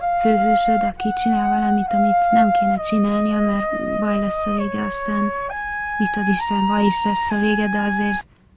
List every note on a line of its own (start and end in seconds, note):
0.00 0.91 F5
0.97 1.87 F#5
1.87 2.76 F5
2.76 4.58 D#5
4.58 5.49 C#5
5.49 6.39 G#5
6.39 7.29 A#5
7.29 8.20 G#5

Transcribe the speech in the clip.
főhősöd, aki csinál valamit, amit nem kéne csinálnia, mert baj lesz a vége, aztán mit ad Isten, baj is lesz a vége, de azért